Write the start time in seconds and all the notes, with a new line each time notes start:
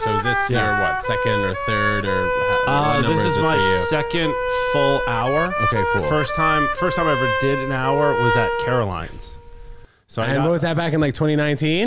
0.00 A4
0.23 G4
0.53 F#4
1.03 B4
1.52 C#5
2.05 B4
2.81 C#5
3.03 A#4
4.21 B4
5.24 C#5
5.49 D5
5.74 A#4
6.02 C5
6.27 D5
6.76 C5
7.82 A#4